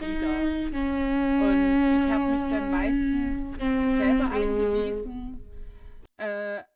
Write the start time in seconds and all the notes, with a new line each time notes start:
0.00 D#4
0.72 C#4
3.58 C4
4.31 G#3